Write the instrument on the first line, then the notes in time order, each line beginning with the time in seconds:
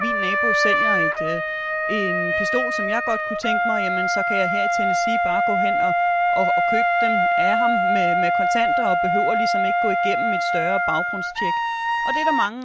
trumpet
0.00 D5
1.15 D#5
3.42 F5
11.35 A#5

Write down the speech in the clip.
min nabo sælger et, øh, en pistol, som jeg godt kunne tænke mig, jamen så kan jeg her i Tennessee bare gå hen og, og, og købe dem af ham med, med kontanter og behøver ligesom ikke gå igennem et større baggrundstjek. Og det er der mange